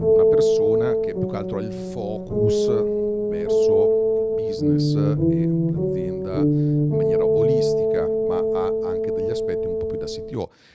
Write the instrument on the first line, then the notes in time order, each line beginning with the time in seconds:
tuba
0.00 A3
1.14 F#3
2.30 G#3
3.45 A3
4.58 D3
5.18 E3
5.75 F#3
6.34 D3
6.90 A3